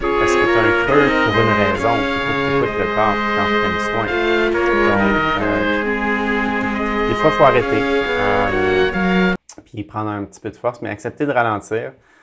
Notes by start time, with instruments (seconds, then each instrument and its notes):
0.00 cello C#4, viola F4, trumpet G#4, oboe C#5
0.23 cello C4
0.45 cello A#3, trumpet A#4
0.85 cello C4, viola D#4, trumpet G#4, oboe D#5
1.08 trumpet A#4
1.30 cello G#3, viola G#4, trumpet C5
1.73 cello C#4, trumpet C#5, oboe F5
2.22 cello C#3
2.62 cello G#3, trumpet C5, oboe D#5
4.06 cello A3, viola F4, oboe F5
4.52 cello A#3, trumpet A#4, oboe C#5
4.72 cello G#3
4.93 cello G3, viola D#4, oboe D#5
5.17 cello D#3
5.38 cello G#3, trumpet G#4, oboe C5
5.83 viola C4, oboe G#4
6.73 oboe D#5
7.16 viola G#4, trumpet C5
7.59 cello C#4, trumpet C#5, oboe F5
8.05 cello B3
8.48 cello A#3, viola F#4, oboe F#5
8.92 cello F#3, viola A#4, oboe F5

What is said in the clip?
parce que tu as un creux pour une raison, puis il faut que tu écoutes le corps, puis tu en prennes soin. Donc, euh, puis, des fois, il faut arrêter, euh, puis prendre un petit peu de force, mais accepter de ralentir.